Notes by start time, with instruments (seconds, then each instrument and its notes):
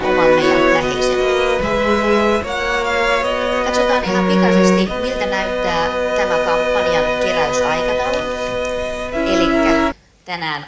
0.00 cello B3, viola D#4, violin F#4 B4
0.40 viola E4, violin C#5
0.79 viola F#4, violin B4 D#5
1.19 cello A#3
1.60 cello G#3, viola G#4, violin E5
2.40 cello A#3, viola F#4, violin C#5
2.47 violin F#5
2.84 violin F5
3.21 cello B3, violin D#5
3.65 violin B4
4.03 cello F#3, violin A#4 C#5
4.85 cello B3, violin B4 D#5
9.12 cello C#4, viola E4, violin E5
9.52 violin A#4